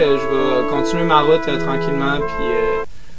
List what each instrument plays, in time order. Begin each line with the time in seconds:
0.00 tuba C#4, trombone E4, horn A4, trumpet C#5
0.37 tuba D4
0.73 tuba E4, trumpet B4
1.45 tuba E3, horn G#4
2.15 tuba A3, horn A4, trumpet C5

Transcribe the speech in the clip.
euh, Je vais continuer ma route euh, tranquillement. Puis. euh,